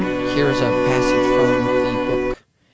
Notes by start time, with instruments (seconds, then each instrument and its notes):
0.00 cello B2, viola D4, violin F#4 B4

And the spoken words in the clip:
here's a passage from the book,